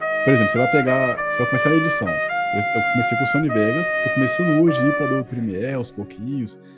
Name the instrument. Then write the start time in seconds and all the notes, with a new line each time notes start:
trumpet
0.00 D#5
0.55 F5
0.86 D#5
1.17 D5
2.05 D#5
2.29 F5
3.48 D#5
4.67 D5